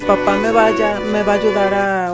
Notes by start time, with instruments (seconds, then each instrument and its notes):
0.00 cello B3, viola D4, violin F#4 B4
0.43 viola E4, violin C#5
0.93 viola F#4, violin B4 D5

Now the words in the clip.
papá me vaya me va a ayudar a